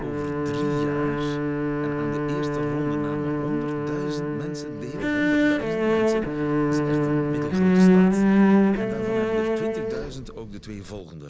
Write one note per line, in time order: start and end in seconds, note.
0.00 5.00 D3
5.01 5.60 D4
5.60 6.22 A3
6.25 7.50 D3
7.51 8.11 F#3
8.11 8.73 G3
8.76 10.01 A3